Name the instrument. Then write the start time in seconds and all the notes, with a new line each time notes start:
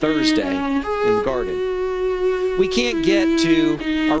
viola
0.02 D#4
0.41 C#4
0.83 G#4
1.29 F#4
2.92 E4
3.80 D#4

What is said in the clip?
Thursday in the garden. We can't get to our